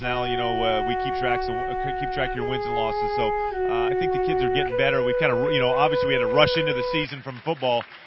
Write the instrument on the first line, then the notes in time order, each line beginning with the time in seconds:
flute
0.01 F#4
2.37 G#4
3.51 F#4
4.70 B4